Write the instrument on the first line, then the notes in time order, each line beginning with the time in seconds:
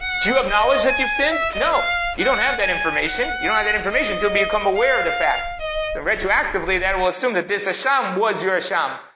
violin
0.00 F#5
0.48 D#5
0.88 G#5
1.30 E5
1.53 D#5
1.72 F5
2.18 F#5
2.61 G#5
3.05 F#5
3.90 D#5
4.74 F5
5.59 D#5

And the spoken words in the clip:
Do you acknowledge that you've sinned? No. You don't have that information. You don't have that information until you become aware of the fact. So retroactively, that will assume that this Asham was your Asham.